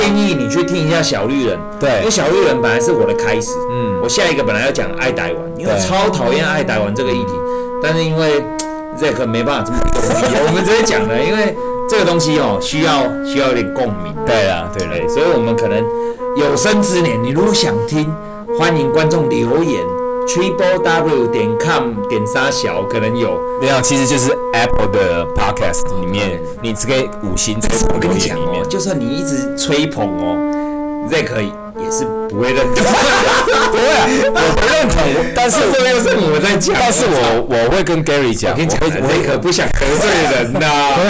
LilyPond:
\new Staff \with { instrumentName = "bassoon" } { \time 4/4 \tempo 4 = 52 cis'4 gis4 ais4 b4 | e4 fis4 b4 dis'4 | e'4 a4 b4 cis'4 | gis16 a16 gis8 ais4 b4 ais8 gis8 |
ais4 b4 ais4 b4~ | b2. gis4 | a8 b8 cis'4 d'4 gis8 a8 | b4 a4 e4 fis4 | }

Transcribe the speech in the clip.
建议你去听一下小绿人。对，因为小绿人本来是我的开始。嗯，我下一个本来要讲爱台湾，因为超讨厌爱台湾这个议题，但是因为这个没办法这么用力， 我们直接讲了，因为这个东西哦需要需要有点共鸣。对啊，对了，所以我们可能有生之年，你如果想听，欢迎观众留言。Triple W 点 com 点沙小可能有没有？其实就是 Apple 的 Podcast 里面，你只给五星。吹捧我跟你讲哦，就算你一直吹捧哦，Zack 也是不会认同。不会啊，我不认同。但是这又是我在讲。但是我我会跟 Gary 讲，我跟你讲，Zack 不想得罪人 呐。